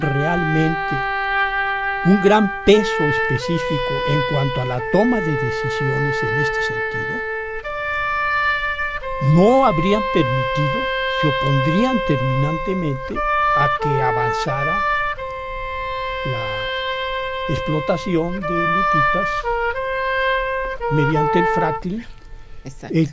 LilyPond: \new Staff \with { instrumentName = "oboe" } { \time 4/4 \tempo 4 = 88 g'1 | a'4 b'2 a'4~ | a'2.~ a'16 d''8.~ | d''4~ d''16 c''2~ c''8.~ |
c''2.~ c''16 d''8.~ | d''16 a'4 d''4 c''4.~ c''16~ | c''2. d''4~ | d''8 ais'8 c''4. ais'8 a'4 | }